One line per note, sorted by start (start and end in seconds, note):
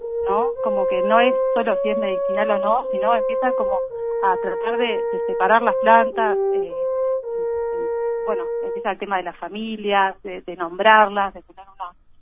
0.00 0.55 A#4
0.55 1.65 C5
1.65 2.77 C#5
2.80 3.90 C5
3.90 5.57 A#4
5.57 6.12 C5
6.12 6.67 G4
6.68 7.23 C5
7.23 8.90 A#4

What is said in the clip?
¿no? Como que no es solo si es medicinal o no, sino empiezan como a tratar de, de separar las plantas. eh, bueno, empieza el tema de las familias, de, de nombrarlas, de tener una,